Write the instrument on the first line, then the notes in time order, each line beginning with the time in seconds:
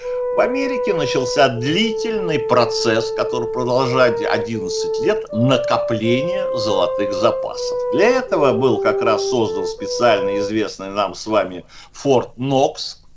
horn
0.00 B4
1.53 A4
3.75 A#4
4.51 A4
5.29 D5
6.02 C5
7.51 B4
8.27 G4
9.39 A4
9.78 B4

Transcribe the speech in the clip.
в Америке начался длительный процесс, который продолжает 11 лет, накопления золотых запасов. Для этого был как раз создан специально известный нам с вами Форт Нокс,